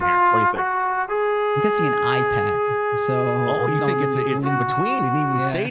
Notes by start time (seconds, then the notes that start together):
0.00 F4
0.56 F#4
1.08 G#4
4.42 F#4